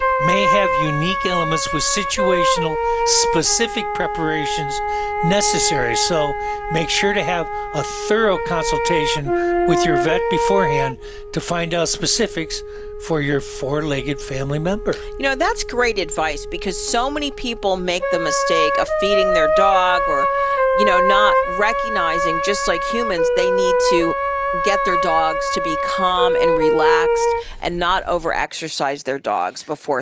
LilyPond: \new Staff \with { instrumentName = "flute" } { \time 4/4 \tempo 4 = 70 c''4 cis''4. c''8 ais'4 | gis'1~ | gis'4.~ gis'16 ais'4 f'4 ais'16~ | ais'8. gis'2.~ gis'16~ |
gis'1~ | gis'4 cis''4 dis''4 cis''4 | c''4 cis''2 b'4 | cis''2~ cis''8 b'8 ais'4 | }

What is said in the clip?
may have unique elements with situational specific preparations necessary. So make sure to have a thorough consultation with your vet beforehand to find out specifics for your four legged family member. You know, that's great advice because so many people make the mistake of feeding their dog or, you know, not recognizing, just like humans, they need to get their dogs to be calm and relaxed and not over exercise their dogs before